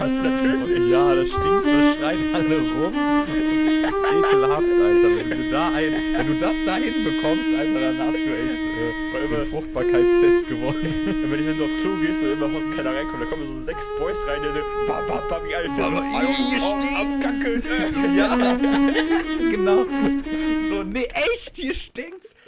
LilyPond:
\new Staff \with { instrumentName = "viola" } { \time 4/4 \tempo 4 = 92 c'4 f'4 g'8 d'8 dis'4~ | dis'8 d'8 dis'4 g'4 f'4 | dis'1~ | dis'2. f'4 |
dis'1~ | dis'4 gis'2. | cis'2. dis'8 cis'8 | b8 cis'8 dis'16 e'16 dis'16 e'16 fis'8 cis'8 dis'4 | }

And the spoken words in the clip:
kannst du natürlich. Und, ja, da stinkst, da schreien alle rum. Und das ist ekelhaft, Alter. Wenn du dir da ein, wenn du das da hinbekommst, Alter, dann hast du echt äh, immer- den Fruchtbarkeitstest gewonnen. Immer wenn du auf Klo gehst und immer Haus keiner reinkommt, da kommen so sechs Boys rein, die bam, bam, bam, Alter. Aber ihr Kackeln, äh. ja, genau. So, nee, echt, hier stinkt's.